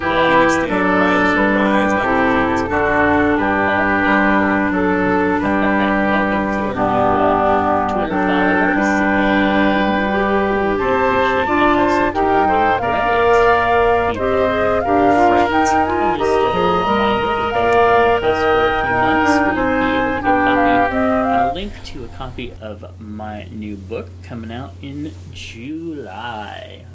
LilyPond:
<<
  \new Staff \with { instrumentName = "flute" } { \time 4/4 \tempo 4 = 89 b'4 d''4 b'4 a'4~ | a'4 b'2 a'4 | b'2 g'2 | g''1 |
a''2 g''4 f''4~ | f''4 dis''4 f''4 g''8 gis''8 | ais''2 f''4 g''4~ | g''4 gis''4 g''8 f''8 dis''8 f''8 | }
  \new Staff \with { instrumentName = "oboe" } { \time 4/4 g'4 a'4. g'4. | fis'4 g'2 a'4 | g'2 d'2 | a'4 b'2. |
c''4 d''8 c''8 ais'8 c''8 d''4~ | d''4 c''4 ais'2 | dis''2 d''4 dis''4 | ais'4 c''4 g'2 | }
  \new Staff \with { instrumentName = "clarinet" } { \time 4/4 e'4 d'2 e'4 | d'1~ | d'2 b2 | d'2. g'4~ |
g'4 f'4 g'8 a'8 ais'4~ | ais'4 g'8 gis'8 g'8 f'8 dis'8 f'8 | g'8 gis'8 ais'2. | dis'2 d'4 c'4 | }
  \new Staff \with { instrumentName = "bassoon" } { \time 4/4 e4 fis4 g4 c4 | d4 g,4 g4 fis4 | g2 g,2 | fis4 g2. |
c'4 d'4 dis'4 ais4~ | ais4 c'4 d'4 dis'4 | dis8 f8 g8 gis8 ais4 dis4 | dis'8 d'8 c'4 b4 c'4 | }
>>